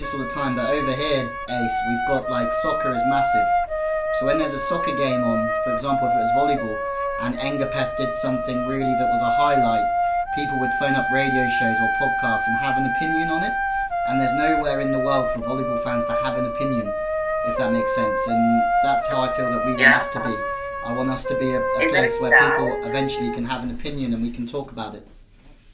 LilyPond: \new Staff \with { instrumentName = "flute" } { \time 4/4 \tempo 4 = 82 cis''2 fis''4 dis''4 | f''4 dis''4 cis''4 dis''4 | f''4 cis''4 dis''2 | f''2 g''2~ |
g''2. f''4 | dis''4 d''2 dis''4 | c''4 f''4 dis''4 cis''4~ | cis''4 c''4 ais'4 gis'4 | }